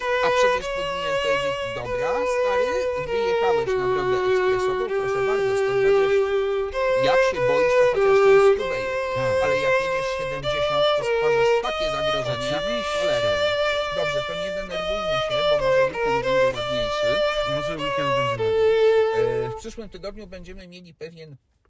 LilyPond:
\new Staff \with { instrumentName = "violin" } { \time 4/4 \tempo 4 = 98 b'4 cis''2 b'4~ | b'4 ais'4 fis'2 | g'2. c''4 | b'4 g'4 c''2~ |
c''4 d''4 ais'4 dis''4 | d''1 | dis''4 d''8 c''8 ais'8 c''8 d''4~ | d''4 cis''4 a'2 | }